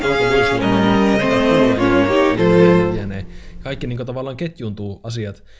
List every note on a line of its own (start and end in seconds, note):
0.00 0.59 C#4
0.00 1.19 C#4
0.00 0.60 G#4
0.00 0.59 F5
0.60 1.20 G3
0.60 1.19 A#4
0.60 1.78 D#5
1.19 1.76 A3
1.19 1.79 C4
1.19 1.76 C5
1.76 2.35 A#3
1.76 2.08 C#4
1.76 2.05 F4
1.76 2.37 C#5
2.08 2.37 D#4
2.08 2.37 G4
2.37 2.96 F3
2.37 2.96 F4
2.37 2.95 A4
2.37 2.96 C5